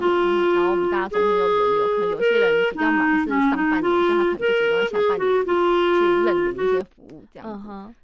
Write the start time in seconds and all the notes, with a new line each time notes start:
0.00 F4
1.11 G#4
2.18 A#4
2.74 D#4
3.27 C#4
3.55 D#4
3.81 F4
4.38 A#4
4.91 G#4
5.17 F#4
5.45 F4
6.54 F#4